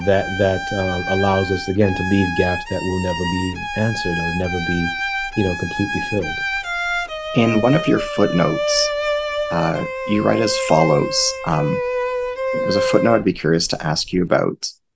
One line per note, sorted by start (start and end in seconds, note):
0.00 1.76 G5
1.80 2.66 G#5
2.66 3.54 A#5
3.55 4.43 G#5
4.43 5.31 G5
5.32 6.20 G#5
6.22 6.63 G5
6.63 7.07 F5
7.07 7.96 D#5
7.96 9.73 D5
9.73 11.49 C5
11.51 12.35 B4
12.35 13.24 C5